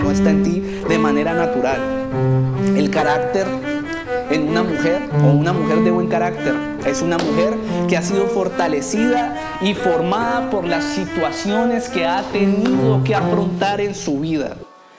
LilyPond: \new Staff \with { instrumentName = "double bass" } { \time 4/4 \tempo 4 = 141 g2 a4 b4 | c'4 c4 g4 b4 | c'8 d'8 e'8 b8 c'8 a8 d'4 | d4 a2 d'4 |
c'4 a4 f4 ais4 | c'4 d'4 dis'4 b4 | c'4 d'4 e'4 b4 | c'4 g4 c4 f4 | }